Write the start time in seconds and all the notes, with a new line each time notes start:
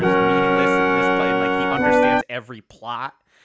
0.00 F#3 C#4 A#4 F#5
1.77 B3 D4 B4
2.01 G5